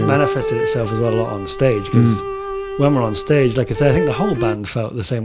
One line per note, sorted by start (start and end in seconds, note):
0.00 0.39 G4
0.39 0.80 A4
0.84 1.04 G4
1.04 1.25 F#4
1.25 3.73 G4
3.74 4.14 A4
4.14 4.35 G4
4.36 4.56 F4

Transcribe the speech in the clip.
of manifested itself as well a lot on stage because mm. when we're on stage, like I said, I think the whole band felt the same